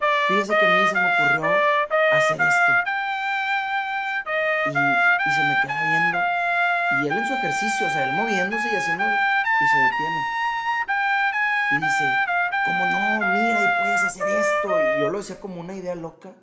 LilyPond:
\new Staff \with { instrumentName = "trumpet" } { \time 4/4 \tempo 4 = 127 d''4 dis''4 f''4 d''4 | dis''4 f''4 g''2~ | g''4 dis''4 f''4 g''4 | gis''4 f''2 g''4~ |
g''2 gis''4 g''4 | a''4 ais''2 g''4 | gis''4 g''4 f''8 g''4. | f''2 d''4 dis''4 | }